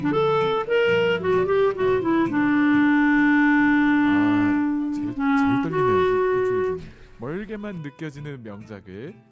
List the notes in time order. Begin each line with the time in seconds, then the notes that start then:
0.00 D4
0.11 A4
0.67 A#4
1.20 F#4
1.46 G4
1.75 F#4
2.01 E4
2.29 D4
5.14 C#4
5.69 F#4